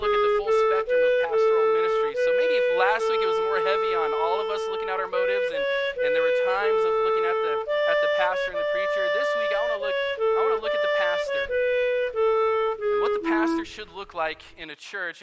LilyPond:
\new Staff \with { instrumentName = "clarinet" } { \time 4/4 \tempo 4 = 141 gis'4 a'4 b'4 a'4~ | a'4 b'2 a'4~ | a'1 | b'4 cis''4 b'4. a'8~ |
a'2 d''4. cis''8 | d''2. cis''4 | a'4 d''4. cis''8 b'4~ | b'8 a'4. gis'4 e'4 | }